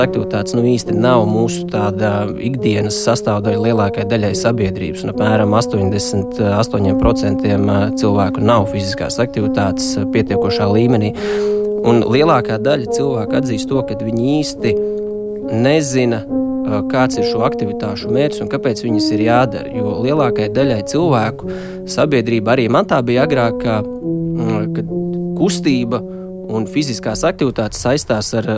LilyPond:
\new Staff \with { instrumentName = "tuba" } { \time 4/4 \tempo 4 = 70 fis4 f4 fis4 gis4 | ais4 fis4 b2 | c'2 cis'4 c'4 | ais4 gis2 ais8 c'8 |
cis'4 gis4 cis'4 c'4 | ais4 gis4 dis'8 cis'8 b8 gis8 | cis'8 cis8 fis2 b4 | e4 f4 fis2 | }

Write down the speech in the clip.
aktivitātes nu, īsti nav mūsu ikdienas sastāvdaļa lielākajai daļai sabiedrības? Un apmēram 88% cilvēku nav fiziskās aktivitātes pietiekošā līmenī. Un lielākā daļa cilvēku atzīst to, ka viņi īsti nezina, kāds ir šo aktivitāšu mērķis un kāpēc viņas ir jādara. Jo lielākajai daļai cilvēku sabiedrība arī man tā bija agrāk, kad kustība un fiziskās aktivitātes saistās ar,